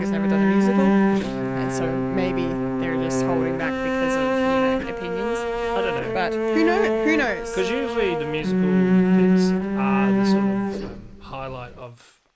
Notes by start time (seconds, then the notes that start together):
0.00 G3
1.22 C3
3.60 C4
4.82 A#3
6.02 A3
7.23 A#3
8.43 F#3
9.60 G3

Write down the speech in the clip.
has never done a musical and so maybe they're just holding back because of you know opinions. I don't know. but who know who knows? Because usually the musical bits are the sort of um, highlight of